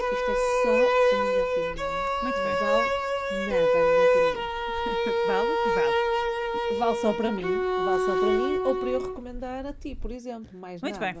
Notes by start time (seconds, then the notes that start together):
0.00 B4
1.77 C#5
3.50 B4
4.34 A#4
7.42 F#4